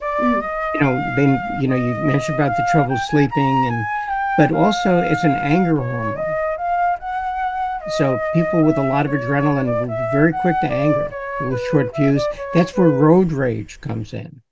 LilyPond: \new Staff \with { instrumentName = "flute" } { \time 4/4 \tempo 4 = 146 d''4 dis''4 f''2 | dis''2 f''4 g''8 gis''8 | ais''4 gis''4 g''4 f''4~ | f''2 cis''4 dis''4 |
f''4 fis''2 dis''4~ | dis''4 e''4 cis''4. d''8 | e''4 fis''4 d''4 cis''4 | b'4 e''8 d''8 cis''4 b'4 | }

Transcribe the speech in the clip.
Mm. You know, then you know, you mentioned about the trouble sleeping, and but also it's an anger hormone. So people with a lot of adrenaline will be very quick to anger with short fuse. That's where road rage comes in.